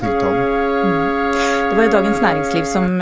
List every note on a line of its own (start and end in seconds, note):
0.00 2.88 C#4
0.00 2.88 G#4
0.00 2.88 C#5
0.00 2.88 F5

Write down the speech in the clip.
tiltalen? Mm. Det var i Dagens Næringsliv som,